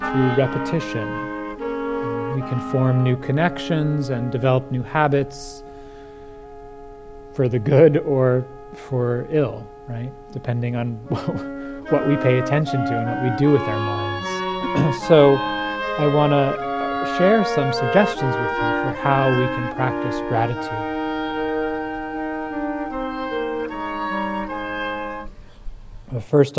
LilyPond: <<
  \new Staff \with { instrumentName = "flute" } { \time 4/4 \tempo 4 = 76 gis'8 ais'8 c''4 cis''4 dis''4 | f''1~ | f''1~ | f''2. dis''4 |
f''8 fis''8 gis''4 ais''4 gis''4 | dis''4 f''2 g''4 | gis''2 g''2~ | g''2 ais''4 gis''4 | }
  \new Staff \with { instrumentName = "oboe" } { \time 4/4 dis'4 gis'2.~ | gis'1~ | gis'1~ | gis'1~ |
gis'4 cis''2 c''4~ | c''4 cis''4. c''8 ais'4 | c''4 ais'2.~ | ais'4 c''4 cis''4 c''4 | }
  \new Staff \with { instrumentName = "clarinet" } { \time 4/4 c'8 cis'8 dis'4 cis'4 c'4 | cis'1~ | cis'1~ | cis'2. dis'4 |
cis'8 dis'8 f'4 fis'8 f'8 dis'4 | gis'2 ais'8 gis'8 g'8 f'8 | dis'4 f'4 dis'2~ | dis'1 | }
  \new Staff \with { instrumentName = "bassoon" } { \time 4/4 gis2 ais4 gis4 | cis'2 cis2~ | cis1~ | cis2 cis'4 c'4 |
cis'4 cis4 fis4 gis4~ | gis4 cis'4 ais4 dis'8 d'8 | c'4 d'4 dis'4 dis4 | dis'8 d'8 c'8 ais8 gis8 g8 gis4 | }
>>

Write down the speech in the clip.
through repetition. Uh, we can form new connections and develop new habits for the good or for ill, right? Depending on what we pay attention to and what we do with our minds. so, I want to uh, share some suggestions with you for how we can practice gratitude. First,